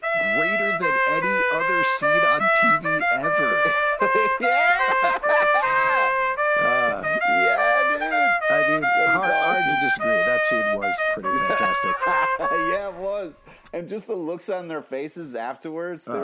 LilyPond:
\new Staff \with { instrumentName = "trumpet" } { \time 4/4 \tempo 4 = 150 e''2 c''4 b'4 | c''4 d''4 e''4 d''8 f''8 | d''2 c''4 f''4 | c''4 d''4 c''2 |
d''4. dis''8 f''4 d''4 | g''16 f''8. dis''4 f''4 g''4~ | g''4 dis''2 f''8 dis''8 | cis''2 c''4 cis''4 | }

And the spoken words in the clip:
Greater than any other scene on TV ever. yeah. Uh. yeah, dude. I mean, hard, hard to disagree. That scene was pretty fantastic. yeah, it was. And just the looks on their faces afterwards, they Uh.